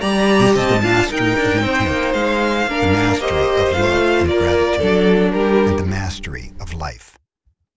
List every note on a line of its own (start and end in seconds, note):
0.00 0.54 G3
0.00 0.80 G4
0.00 0.53 D5
0.00 0.53 A#5
0.54 0.81 C4
0.54 0.81 D#5
0.54 1.09 A5
0.82 1.09 D4
0.82 1.07 F4
0.82 1.09 F5
1.07 2.67 D#4
1.07 1.36 D#4
1.07 1.62 A#4
1.07 2.12 G5
1.36 1.60 D4
1.60 1.87 C4
1.60 2.69 C5
1.87 2.13 A#3
2.12 2.66 G#3
2.12 3.19 F5
2.66 3.72 A#3
2.66 3.21 D4
2.66 3.21 A#4
3.20 3.74 G4
3.20 4.27 C5
3.20 3.71 D#5
3.71 4.25 A3
3.71 4.80 F4
3.71 4.24 F5
4.25 4.78 A#3
4.25 4.78 A#4
4.25 5.31 D5
4.78 5.33 F#3
4.78 5.86 D4
4.78 5.31 A4
5.31 5.86 G3
5.31 5.86 G4
5.31 5.84 A#4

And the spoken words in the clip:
This is the mastery of intent, the mastery of love and gratitude, and the mastery of life.